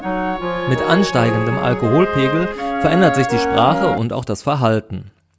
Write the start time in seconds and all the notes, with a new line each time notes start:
0.00 F#3 D#4 C#5 F#5
0.37 F3 F4 G#5
0.72 D#3 F#4
1.10 F3 G#4
1.49 F#3
1.80 G#3 C5 D#5
2.54 C#4 C#5 F5
3.27 A#3 C#4 F#5
3.61 F#3 A#4 F5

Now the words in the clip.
Mit ansteigendem Alkoholpegel verändert sich die Sprache und auch das Verhalten.